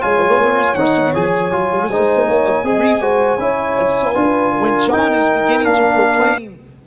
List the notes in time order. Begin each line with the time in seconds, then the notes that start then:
0.00 G#3 F4 C#5 G#5
0.37 A#3
0.74 D#3 D#4 F#5
1.14 F3 G#4 G#5
1.51 F#3 F4
1.88 G#3 D#4 C5
2.27 A#3 C#5
2.63 C4 G#4 D#5
3.00 G#3 F#4 C5
3.38 C#4 E4 C#5
4.14 D4 F4 B4
4.52 A#4
4.92 D#4 G5
5.63 A#3 D4 F5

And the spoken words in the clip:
Although there is perseverance, there is a sense of grief and so when John is beginning to proclaim